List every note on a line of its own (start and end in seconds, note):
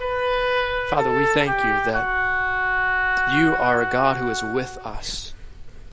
0.00 0.97 B4
0.97 1.46 A4
1.46 1.92 G4
1.92 4.87 F#4